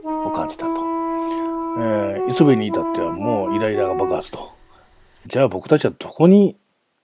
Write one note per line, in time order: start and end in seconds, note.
0.00 0.53 D#4
0.56 2.11 E4
2.11 2.65 F#4
2.65 3.17 E4
3.17 3.42 D4
3.42 3.69 E4
3.70 4.23 F#4